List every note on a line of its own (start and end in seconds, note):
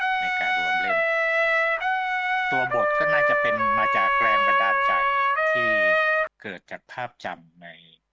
0.00 0.88 F#5
0.88 1.78 E5
1.80 2.69 F#5
2.70 3.57 D5
3.57 5.36 C#5
5.36 6.25 D#5